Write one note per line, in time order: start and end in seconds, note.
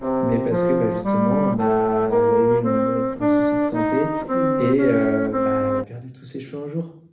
0.00 0.50 C3
0.50 1.03 F3
1.03 1.57 G3
1.57 2.09 A3
2.09 2.62 A#3
2.62 3.16 C4
3.19 3.72 D4
3.72 4.26 D#4
4.27 4.76 C4
4.76 5.30 C#4
5.31 5.84 C4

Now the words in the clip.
Mais parce que bah, justement, bah, elle a eu un, souci de santé mm. et euh, bah, elle a perdu tous ses cheveux un jour.